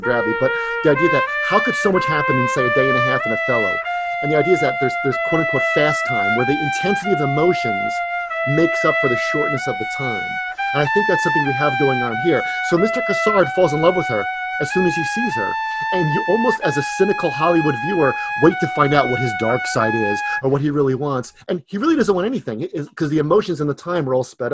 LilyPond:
\new Staff \with { instrumentName = "trumpet" } { \time 4/4 \tempo 4 = 94 ais'4. c''8 d''4 c''4 | d''4 e''4 f''2 | e''4. f''8 g''4 f''4~ | f''4 e''2 fis''4~ |
fis''8 g''8 a''4 g''4 fis''4 | e''4 fis''2 gis''4 | a''2 gis''2~ | gis''4 fis''2 gis''4 | }